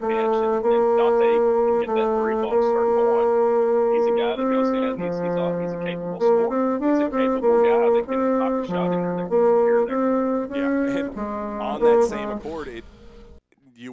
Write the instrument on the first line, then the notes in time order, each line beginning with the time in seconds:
bassoon
0.00 A3
0.62 A#3
1.86 A3
2.49 A#3
4.35 C4
4.97 F3
6.18 A#3
6.48 C4
6.79 D4
7.10 C4
7.41 A#3
8.07 C4
8.67 F3
9.29 A#3
9.87 C4
10.48 C#4
11.15 G#3
11.79 A#3
12.08 G#3